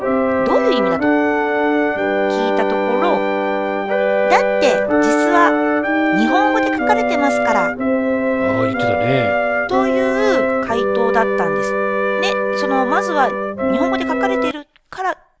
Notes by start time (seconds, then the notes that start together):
0.00 C4 G4 C5 E5
0.48 B4
0.97 D4 A4 F#5
1.95 G3 B4 G5
3.87 B4 D5
4.87 D4 A4 F#5
5.83 D#4 G4 G5
6.27 C5
6.78 B3 D5 F5
7.76 C4 C5 E5
8.72 B3 D5 F5
9.70 C4 C5 E5
10.66 G3 B4 D5
13.55 C4 C5 E5
14.07 B4